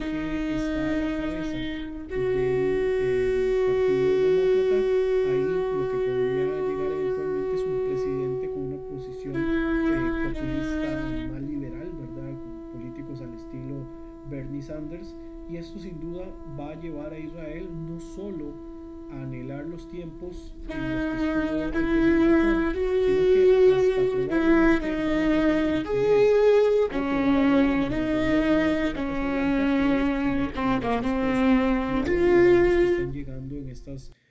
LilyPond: \new Staff \with { instrumentName = "viola" } { \time 4/4 \tempo 4 = 58 dis'2 fis'2~ | fis'1~ | fis'4 e'4 dis'4 e'4~ | e'1~ |
e'1 | dis'4 e'4 fis'4. e'8 | dis'4 gis'4 cis'4 dis'4 | cis'4. c'16 ais16 c'4 f'4 | }